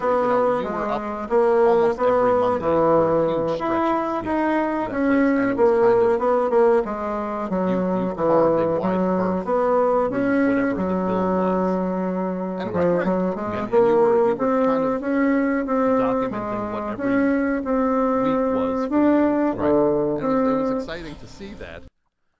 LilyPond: \new Staff \with { instrumentName = "bassoon" } { \time 4/4 \tempo 4 = 92 b4 gis4 ais4 b4 | e4. e'4 dis'4 cis'8~ | cis'8 ais4 b8 ais8 gis4 fis8~ | fis8 e4 fis4 b4 cis'8~ |
cis'8 fis2. f8 | fis8 gis8 ais4 c'4 cis'4 | c'4 gis4 cis'4 c'4~ | c'4 d'4 d4 c'4 | }